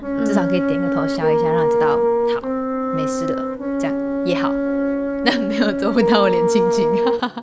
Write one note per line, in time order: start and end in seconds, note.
0.00 1.19 C#4
1.19 2.39 A#3
2.39 3.58 C4
3.58 5.98 C#4
5.98 7.18 A#3